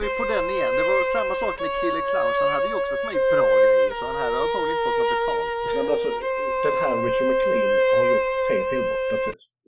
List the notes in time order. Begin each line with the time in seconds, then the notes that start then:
0.01 C5
1.58 C#5
3.13 C5
3.90 A#4
6.21 C5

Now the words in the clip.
vi ut. på den igen. Det var samma sak med Killer Clowns. Han hade ju också varit med i bra grejer så han här har antagligen inte fått något betalt. Nej, men alltså, den här Richard McLean har gjort tre filmer. That's it.